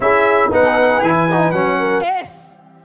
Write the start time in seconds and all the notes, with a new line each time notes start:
0.00 C#4 E4 G#4 E5
0.50 B3 D#4 B4 F#5
1.01 E3 E4 G#5
1.30 D#4
1.51 F#3 C#4 F#5
1.79 A#4